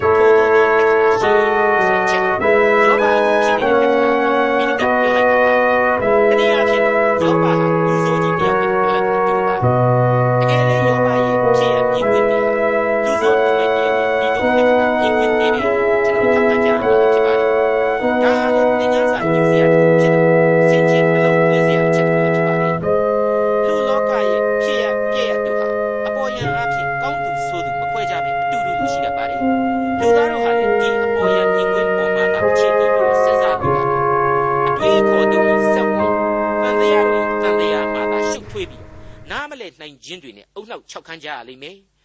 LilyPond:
<<
  \new Staff \with { instrumentName = "trumpet" } { \time 4/4 \tempo 4 = 50 cis''4 dis''4 e''8 gis''8 fis''4 | dis''4 e''4 cis''2 | dis''2 e''4 fis''4~ | fis''4 e''4 fis''2 |
e''2. dis''4~ | dis''2 f''2~ | f''2 dis''2 | cis''4 dis''4 c''2 | }
  \new Staff \with { instrumentName = "horn" } { \time 4/4 a'2 b'4 cis''4 | b'2. ais'4 | b'2. cis''4 | b'8 a'8 gis'4 cis''4 b'4 |
gis'2. c''4~ | c''2 cis''2~ | cis''2. c''4 | gis'4 ais'4 gis'2 | }
  \new Staff \with { instrumentName = "trombone" } { \time 4/4 e'4 fis'4 e'8 dis'8 cis'4 | fis'4 e'4 gis'4 fis'4~ | fis'2 e'2 | dis'4 e'2 dis'4 |
b2. gis'4~ | gis'1~ | gis'4 ais'2 gis'8 fis'8 | f'4 dis'2. | }
  \new Staff \with { instrumentName = "tuba" } { \time 4/4 a4 gis8 fis8 gis4 ais4 | b4 gis4 e4 fis4 | b,4 b8 ais8 gis4 a4 | b4 cis'8 b8 a4 b4 |
e2. gis4~ | gis2 cis2 | cis'8 c'8 ais8 gis8 fis4 gis4 | cis4 g4 gis2 | }
>>